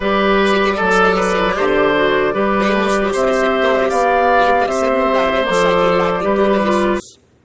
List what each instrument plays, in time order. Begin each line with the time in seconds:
0.00 bassoon G3, clarinet G4, oboe B4, flute D5
0.76 bassoon F#3, oboe A4, clarinet A4
1.16 oboe B4
1.55 bassoon D3, clarinet G4, oboe C5
1.95 clarinet F#4
2.32 bassoon G3, clarinet G4, oboe B4
3.12 bassoon C4, oboe C5, flute E5
3.89 bassoon B3, oboe D5, flute F5
4.66 bassoon C4, oboe C5, flute E5
5.44 bassoon F3, clarinet A4, flute D5
6.21 bassoon G3, clarinet G4, oboe B4
6.63 clarinet F4